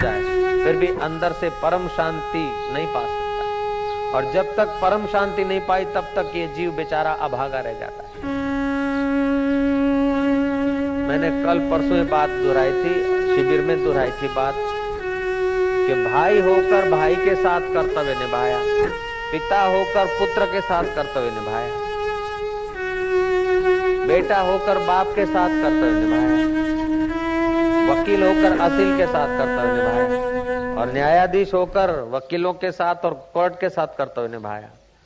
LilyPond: \new Staff \with { instrumentName = "cello" } { \time 4/4 \tempo 4 = 62 fis'4 gis'2.~ | gis'1~ | gis'8 cis'2.~ cis'8~ | cis'8 fis'2 gis'4 fis'8~ |
fis'2~ fis'8 gis'4 ais'8~ | ais'4. gis'2 fis'8~ | fis'4 gis'4 dis'2 | e'4 dis'8 cis'8 b2 | }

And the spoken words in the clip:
जाए, फिर भी अंदर से परम शांति नहीं पा सकता है। और जब तक परम शांति नहीं पाई, तब तक ये जीव बेचारा अभागा रह जाता है। मैंने कल परसों बात दोहराई थी, शिविर में दोहराई थी बात। कि भाई होकर भाई के साथ कर्तव्य निभाया, पिता होकर पुत्र के साथ कर्तव्य निभाया, बेटा होकर बाप के साथ कर्तव्य निभाया, वकील होकर असील के साथ कर्तव्य निभाया, और न्यायाधीश होकर वकीलों के साथ और कोर्ट के साथ कर्तव्य निभाया,